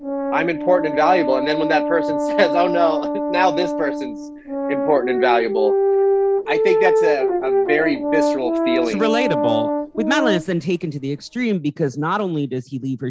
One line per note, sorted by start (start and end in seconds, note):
0.00 0.50 C#4
0.50 4.44 D4
4.44 4.94 C#4
4.95 5.44 F#4
5.45 6.44 G4
6.45 7.19 A4
7.19 7.28 G4
7.28 7.41 F4
7.42 7.66 G4
7.66 7.78 F4
7.80 7.93 E4
7.94 8.40 D4
8.40 8.89 E4
8.89 9.89 D4
9.94 10.44 D#4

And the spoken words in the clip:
I'm important and valuable. And then when that person says, oh no, now this person's important and valuable. I think that's a, a very visceral feeling. It's relatable. With Madelyne, it's then taken to the extreme because not only does he leave her,